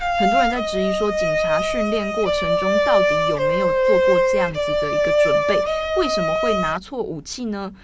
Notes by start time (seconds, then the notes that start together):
0.00 F5
0.56 D#5
2.25 D5
3.37 C5
4.54 D5
5.66 D#5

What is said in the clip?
很多人在质疑说，警察训练过程中到底有没有做过这样子的一个准备？为什么会拿错武器呢？